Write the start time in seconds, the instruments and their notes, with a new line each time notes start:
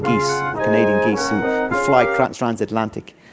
0.00 tuba C#3, trombone F4, horn G#4, trumpet F5
0.27 trumpet F#5
0.54 tuba G#3, trombone D#4, horn C5, trumpet G#5
1.13 tuba A#3, trombone C#4, horn A#4, trumpet F#5
1.42 tuba C4, trombone D#4
1.70 tuba C#4, trombone F4, horn G#4, trumpet F5
1.97 trombone G4, horn A#4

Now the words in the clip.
geese, the Canadian geese who, who fly transatlantic